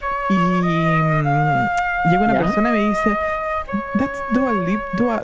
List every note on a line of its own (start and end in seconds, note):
0.01 0.62 C#5
0.62 1.23 D#5
1.24 2.41 F5
2.41 3.63 D#5
3.67 5.20 C#5